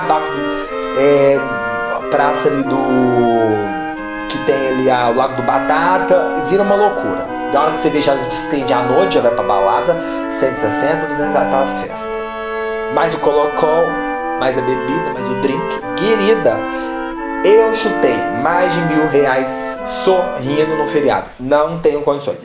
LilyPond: <<
  \new Staff \with { instrumentName = "flute" } { \time 4/4 \tempo 4 = 91 dis''2 d''4 dis''4 | f''4 g''4 gis''2 | e''4 fis''4 dis''8 e''8 fis''4 | gis''4 fis''4 d''4 e''4 |
fis''8 g''16 a''16 g''8 fis''8 e''2 | fis''4 g''4 a''4 ais''4 | g''2 a''4 f''4 | g''8 f''8 e''4. d''8 c''4 | }
  \new Staff \with { instrumentName = "oboe" } { \time 4/4 ais'4 c''4 f'4 c''4 | ais'2 c''2 | gis'4 fis'2 b'4~ | b'4 cis''4 b'4. a'8~ |
a'4 b'4 cis''2 | d''2 c''4 b'8 c''8 | d''4 c''8 ais'8 a'2 | g'4. a'8 b'4 a'4 | }
  \new Staff \with { instrumentName = "clarinet" } { \time 4/4 g'4 a'4 ais'4 g'4 | f'4 dis'2. | cis'2 b8 cis'8 dis'4 | e'8 dis'8 cis'4 fis'4 e'4 |
d'2 a'2~ | a'4 d'8 e'8 fis'4 g'4 | d'4 e'2 f'4 | d'4 c'4 b4 e'4 | }
  \new Staff \with { instrumentName = "bassoon" } { \time 4/4 dis'8 d'8 c'4 ais4 c'4 | d'4 dis'4 gis2 | cis'4 ais4 b4 b,4 | e4 ais4 b4 cis'4 |
d'4 g4 a2 | d'8 c'8 b4 a4 g8 a8 | b4 c'4 cis'4 d'4 | b4 c'4 gis4 a4 | }
>>